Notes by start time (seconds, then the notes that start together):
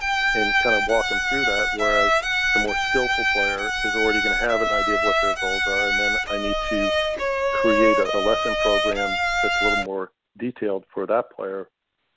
0.00 G5
0.88 F#5
1.78 E5
2.22 F#5
2.67 G5
3.57 F#5
4.49 E5
5.36 F#5
6.26 D#5
7.18 C#5
8.05 D#5
8.95 F5